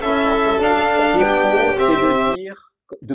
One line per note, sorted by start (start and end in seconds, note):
0.00 0.59 C#4
0.00 0.58 E4
0.00 1.18 A4
0.00 0.60 E5
0.58 1.76 D4
0.58 1.18 D4
0.58 1.19 F5
1.18 1.76 B3
1.18 2.36 G4
1.18 1.77 G5
1.78 2.36 C4
1.78 2.36 E5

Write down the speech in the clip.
Qu'est-ce qui est un peu le, le Ce qui est faux, c'est de dire, de